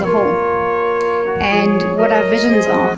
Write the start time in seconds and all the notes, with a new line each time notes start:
0.00 A#3 F4 A#4 C#5
1.26 F#4
1.50 F3 G#4 C#5
1.97 F#3 A#4 D#5
2.46 G#3 G#4 C5
2.74 F#4